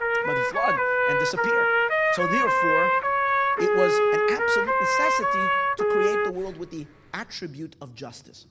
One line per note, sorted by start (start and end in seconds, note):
0.00 0.23 A#4
0.23 0.51 B4
0.54 0.77 C#5
0.77 1.32 B4
1.36 1.89 A#4
1.89 2.17 D#5
2.18 2.46 C#5
2.46 3.01 C5
3.02 3.57 C#5
3.57 4.38 G#4
4.38 4.65 A#4
4.66 5.21 C5
5.21 5.76 C#5
5.79 6.34 G#4